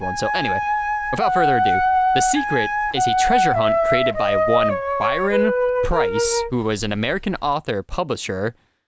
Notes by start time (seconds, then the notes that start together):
0.00 G#5
1.18 F#5
2.33 G#5
2.94 F#5
3.53 E5
4.13 D#5
4.70 C#5
5.30 B4
5.92 A#4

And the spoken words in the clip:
one. So anyway, without further ado, The Secret is a treasure hunt created by one Byron Price, who was an American author, publisher,